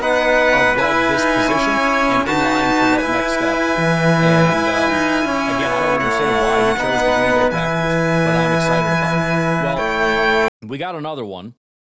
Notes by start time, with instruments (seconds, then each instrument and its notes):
0.00 cello B3, trombone D#4, trumpet B4, violin F#5
0.77 cello E4, trombone E4, violin G#5
1.13 cello D#4
1.48 cello C#4, trumpet C#5
2.26 cello D#4, trombone F#4, trumpet B4, violin A5
2.98 cello E4, trombone E4, violin G#5
3.76 cello E3
4.52 cello E4
4.90 cello D#4
5.24 cello C#4, trumpet C#5
5.63 cello B3
5.99 cello A3, violin F#5
6.76 cello B3, trombone D#4, trumpet B4
7.50 cello E3, trombone E4, violin G#5
9.76 cello A3, trumpet C#5, violin G5